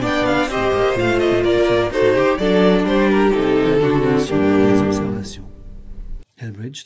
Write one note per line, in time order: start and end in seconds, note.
0.00 0.47 B3
0.00 0.47 D4
0.00 0.48 D5
0.00 0.25 G5
0.25 0.49 F5
0.47 0.71 C4
0.47 0.95 G4
0.47 1.43 C5
0.47 0.98 D#5
0.72 0.96 A#3
0.95 1.44 A3
0.95 1.90 F4
0.95 1.19 F5
1.19 1.42 D#5
1.43 1.90 A#3
1.43 1.90 A#4
1.43 1.91 D5
1.90 2.37 D#4
1.90 2.16 F#4
1.90 2.14 A4
1.90 2.37 C5
2.14 2.38 G4
2.14 2.39 G4
2.37 2.84 F#3
2.37 3.31 D4
2.37 2.84 A4
2.37 2.85 D5
2.84 3.31 G3
2.84 3.79 G4
2.84 3.10 C5
3.10 3.33 A#4
3.31 3.80 C3
3.31 3.79 D#4
3.31 4.26 A4
3.80 4.27 D3
3.80 4.02 D4
3.80 4.28 F#4
4.02 4.25 C4
4.26 5.23 G2
4.26 5.22 A#3
4.26 5.23 D4
4.26 5.20 G4